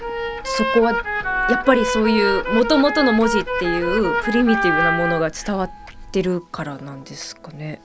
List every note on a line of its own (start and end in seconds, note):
0.00 0.40 A#4
0.44 0.81 C5
0.81 1.01 A#4
1.04 1.23 G#4
1.23 1.63 F#4
1.64 2.03 B4
2.03 2.43 A#4
2.44 2.62 B4
2.62 2.83 A#4
2.84 3.21 G#4
3.21 3.41 A#4
3.46 3.63 B4
3.63 3.80 G#4
3.80 4.00 B4
4.02 4.22 A#4
4.22 4.43 G#4
4.46 5.26 G4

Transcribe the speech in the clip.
そこはやっぱりそういうもともとの文字っていうプリミティブなものが伝わってるからなんですかね。